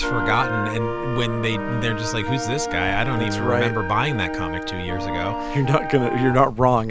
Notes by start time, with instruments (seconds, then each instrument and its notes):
0.00 bassoon A#2, clarinet D4, oboe F4, flute A#4
0.38 clarinet D#4, flute C5
0.71 bassoon A#3, clarinet F4, oboe A#4, flute D5
1.13 bassoon G#3
1.48 bassoon G3, clarinet D#4, flute D#5
1.87 bassoon G#3
2.25 bassoon A#3, flute F5
2.64 clarinet D4
2.96 bassoon D#3, clarinet D#4, flute G5
4.12 bassoon D#4
4.83 clarinet A#3, bassoon D4, flute A#5
5.63 bassoon D#4, clarinet D#4, flute G5
6.00 clarinet F4